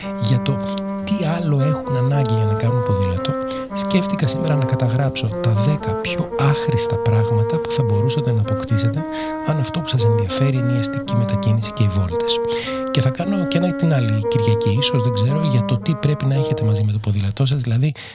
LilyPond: \new Staff \with { instrumentName = "bassoon" } { \time 4/4 \tempo 4 = 114 g2. c'8 b8 | a4 b4 c'4 g4 | c2 f8 g8 a8 f8 | ais1 |
c'8 cis'8 dis'2 ais8 c'8 | cis'4 g4 gis4 ais4 | c'4 cis'2 ais4 | b4 g4 gis4 dis4 | }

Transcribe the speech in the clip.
για το τι άλλο έχουν ανάγκη για να κάνουν ποδήλατο, σκέφτηκα σήμερα να καταγράψω τα 10 πιο άχρηστα πράγματα που θα μπορούσατε να αποκτήσετε αν αυτό που σας ενδιαφέρει είναι η αστική μετακίνηση και οι βόλτες. Και θα κάνω και ένα την άλλη Κυριακή, ίσως δεν ξέρω, για το τι πρέπει να έχετε μαζί με το ποδήλατό σας, δηλαδή